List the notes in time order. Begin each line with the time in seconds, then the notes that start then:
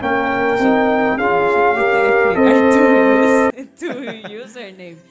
0.00 A#3 C#4 A#4 G5
0.59 C4 D#4
1.17 C#4 F4 G#4 F5
1.75 G4 A#4
2.34 C4 A4 C5 D#5